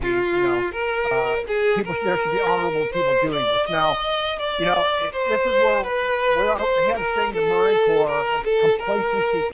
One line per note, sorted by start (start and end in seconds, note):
0.02 0.72 F4
0.72 1.45 A#4
1.47 1.84 G#4
1.84 2.92 A#4
2.92 3.28 C5
3.32 3.66 D5
3.66 4.38 D#5
4.38 5.12 D5
5.12 5.83 C5
5.83 6.56 B4
6.58 6.94 C5
6.96 7.32 A#4
7.33 8.06 A4
8.07 8.43 A#4
8.44 8.78 A4
8.78 9.52 A#4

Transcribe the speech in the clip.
be you know uh, people there should be honorable people doing this now. You know, it, this is where we have saying in the Marine Corps: complacency